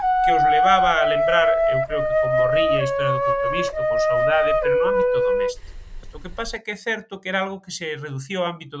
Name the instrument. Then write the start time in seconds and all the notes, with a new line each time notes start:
flute
0.00 F#5
0.94 E5
1.88 D#5
2.78 C#5
3.72 D#5
4.62 B4